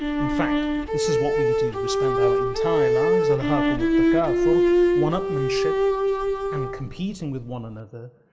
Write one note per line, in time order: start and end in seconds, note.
0.00 0.85 D4
0.88 1.72 A4
1.73 2.54 G4
2.54 3.39 A4
3.41 3.78 D4
3.78 4.21 E4
4.25 5.09 F4
5.11 6.80 G4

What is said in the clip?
In fact, this is what we do. We spend our entire lives, Al-Hakum Al-Takathur, one-upmanship and competing with one another